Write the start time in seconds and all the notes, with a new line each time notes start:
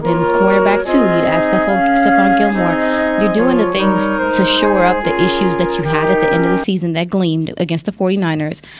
0.00 A#3 F4 A#4 C#5
0.46 F#4
0.84 C4 F4 G#4 D#5
1.26 D#4
1.68 C#4 F5
2.51 C4 D#4 D#5
3.34 F3 F4 C#5
3.74 G3 D#4 A#4
4.18 G#3 C5
4.60 G#4
5.01 C#3 F4 A#4
5.83 D#3 D#4 G4
6.27 C#4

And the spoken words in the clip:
Then cornerback too, you add Stephon, Gilmore. You're doing the things to shore up the issues that you had at the end of the season that gleamed against the 49ers,